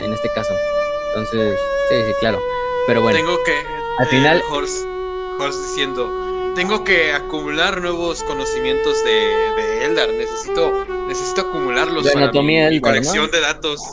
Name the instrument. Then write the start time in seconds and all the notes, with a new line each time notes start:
violin
0.00 D5
1.36 C#5
2.27 B4
3.63 A#4
4.55 F#4
8.17 A4
10.46 G4
10.88 F#4